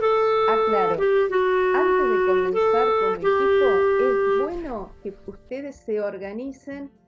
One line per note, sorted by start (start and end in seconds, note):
0.00 0.96 A4
0.97 1.29 G4
1.29 2.52 F#4
2.52 3.16 A4
3.21 4.49 G4